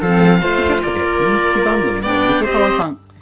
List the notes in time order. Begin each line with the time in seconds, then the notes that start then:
0.00 F3 C4 A4 F5
0.41 A3 F4 C5
0.82 A#3 A#4 D5
2.02 B3 D4 D5 G5
2.42 C4 G4 C5 D#5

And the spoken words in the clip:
えー、ポッドキャストで人気番組のゆとたわさん、